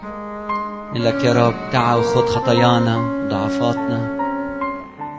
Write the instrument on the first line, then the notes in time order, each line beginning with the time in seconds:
bassoon
0.02 G#3
0.97 C#4
1.43 G#3
1.94 A#3
2.41 C4
2.89 C#4